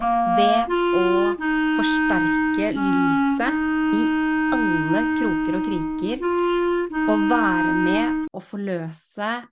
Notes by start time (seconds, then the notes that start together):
0.00 A#3
0.67 F4
1.38 D#4
2.72 C#4
3.40 D#4
6.19 F4
6.90 D#4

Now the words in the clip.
ved å forsterke lyset i alle kroker og kriker, og være med å forløse